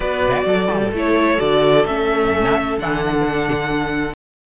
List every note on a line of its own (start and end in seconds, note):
0.00 0.44 B3
0.00 0.92 F#4
0.00 0.44 B4
0.00 0.91 D5
0.44 0.67 F#3
0.44 4.14 A4
0.70 0.91 G3
0.91 1.37 A3
0.91 1.38 E4
0.91 1.39 C#5
1.38 1.85 D3
1.38 1.84 F#4
1.38 1.85 D5
1.85 2.77 A3
1.85 2.79 C#4
1.85 2.78 E5
2.77 4.14 D3
2.77 4.14 D4
2.77 4.14 F#5